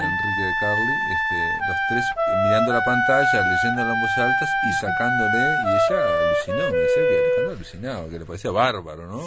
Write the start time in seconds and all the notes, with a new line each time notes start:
0.00 A5
1.59 G5
2.16 E5
2.68 F#5
3.75 G5
4.85 F#5
5.64 E5
5.89 D5
6.47 C#5
6.71 B4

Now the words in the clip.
Enrique de Carly, este, los tres mirando la pantalla, leyendo en voz altas y sacándole, y ella alucinó, me decía que Alejandra alucinaba, que le parecía bárbaro, ¿no?